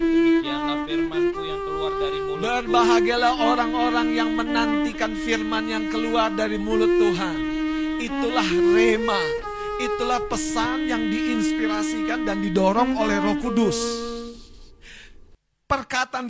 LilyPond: \new Staff \with { instrumentName = "viola" } { \time 4/4 \tempo 4 = 134 e'4 d'4 e'8 f'8 g'4~ | g'2 f'4 dis'8 d'8 | dis'2 d'4 dis'4~ | dis'2. f'4 |
dis'2 cis'8 dis'8 f'4 | ais'4 gis'2 dis'4~ | dis'1~ | dis'8 c'8 d'4 ais2 | }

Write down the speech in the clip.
Demikianlah firmanku yang keluar dari mulutku. berbahagialah orang-orang yang menantikan firman yang keluar dari mulut Tuhan. Itulah rema. Itulah pesan yang diinspirasikan dan didorong oleh Roh Kudus. Perkataan